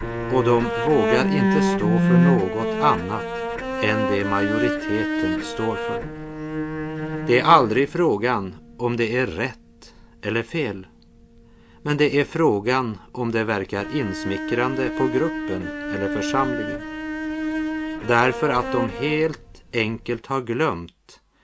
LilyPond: \new Staff \with { instrumentName = "cello" } { \time 4/4 \tempo 4 = 100 ais,4 ais8 a8 g4 f4 | a4 ais4 c'4 d'4 | dis'4 ais4 dis2~ | dis4 ais2.~ |
ais1~ | ais2. dis'4~ | dis'2 d'2 | dis'2 ais4 c'8 ais8 | }